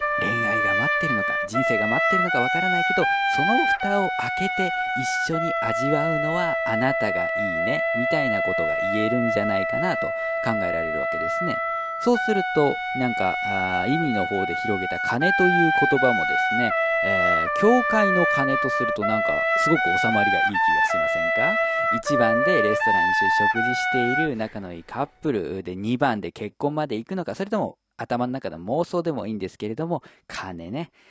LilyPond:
\new Staff \with { instrumentName = "trumpet" } { \time 4/4 \tempo 4 = 79 d''2 e''4 fis''4 | g''4 fis''2 e''4~ | e''1~ | e''1 |
fis''1 | g''4 fis''4 e''4 d''4~ | d''4 e''4 fis''8 g''8 a''8 e''8~ | e''4 d''4 a''4 fis''4 | }